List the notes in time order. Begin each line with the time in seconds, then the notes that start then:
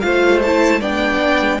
0.00 A3 F4 C5 F5
0.42 E4 A5
0.80 B3 D4 D5 G5